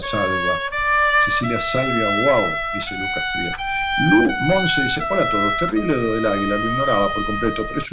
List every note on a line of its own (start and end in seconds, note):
0.02 0.71 C#5
0.71 1.42 D5
1.43 2.85 E5
2.85 3.57 F#5
3.57 4.28 G5
4.28 4.99 F#5
4.99 5.70 E5
5.75 7.86 D#5